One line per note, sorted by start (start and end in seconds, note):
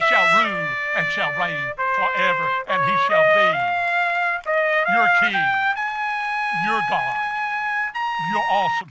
0.00 0.44 E5
0.44 1.76 D5
1.77 2.66 C5
2.68 3.09 C#5
3.09 3.53 D#5
3.53 4.41 F5
4.45 4.85 D#5
4.85 5.29 F5
5.33 5.75 G5
5.75 7.94 G#5
7.94 8.81 A#5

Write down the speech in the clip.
shall rule and shall reign forever, and He shall be your King, your God your awesome